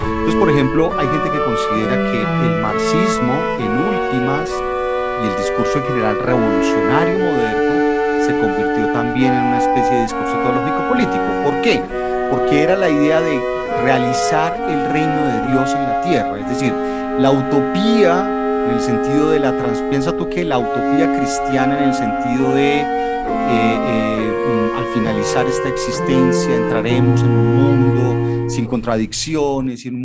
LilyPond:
<<
  \new Staff \with { instrumentName = "flute" } { \time 4/4 \tempo 4 = 67 cis''4 d''4 e''2 | fis''4 d''2 e''4 | fis''2~ fis''16 g''4 fis''8.~ | fis''4~ fis''16 dis''2 f''8.~ |
f''16 fis''4 f''4 dis''4.~ dis''16~ | dis''2. f''4~ | f''4 fis''4 f''8 dis''8 cis''4 | c''2 ais'2 | }
  \new Staff \with { instrumentName = "viola" } { \time 4/4 a'4 d''2 cis''8 b'8 | cis''4 b'2 a'4~ | a'2~ a'16 b'4 cis''8.~ | cis''16 ais'4 fis'4 b'4.~ b'16~ |
b'16 ais'4 gis'2~ gis'8.~ | gis'1~ | gis'4 ais'4 c''4 ais'4~ | ais'4 a'4 f'2 | }
  \new Staff \with { instrumentName = "clarinet" } { \time 4/4 e'4 fis'8 a'8 b'4 a'4 | fis'2 g'8 fis'8 e'4 | d'2.~ d'16 cis'8.~ | cis'4~ cis'16 b4 fis'4 gis'8.~ |
gis'16 cis'2 c'4.~ c'16~ | c'2. cis'4~ | cis'2 c'4 f'4 | fis'4 f'8 dis'8 cis'2 | }
  \new Staff \with { instrumentName = "double bass" } { \time 4/4 a4 fis4 g8 e8 a4 | ais4 b2 cis'4 | d'2~ d'16 b4 ais8.~ | ais16 fis4 b2 ais8 gis16~ |
gis16 ais8 c'8 cis'4 gis4.~ gis16~ | gis2. cis'4 | c'4 ais4 a4 ais4 | dis4 f4 ais,2 | }
>>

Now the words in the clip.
Entonces, por ejemplo, hay gente que considera que el marxismo, en últimas, y el discurso en general revolucionario moderno, se convirtió también en una especie de discurso teológico político. ¿Por qué? Porque era la idea de realizar el reino de Dios en la tierra, es decir, la utopía en el sentido de la trans, piensa tú que la utopía cristiana en el sentido de eh, eh, mm, al finalizar esta existencia entraremos en un mundo sin contradicciones y un